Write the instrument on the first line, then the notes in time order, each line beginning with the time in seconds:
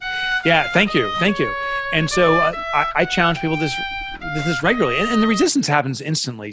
oboe
0.00 F#5
0.42 F5
0.86 D#5
1.26 C#5
2.10 D5
2.52 E5
2.96 F#5
3.34 G5
4.21 F5
4.63 D#5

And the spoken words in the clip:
Yeah, thank you, thank you. And so uh, I, I challenge people this this regularly, and, and the resistance happens instantly.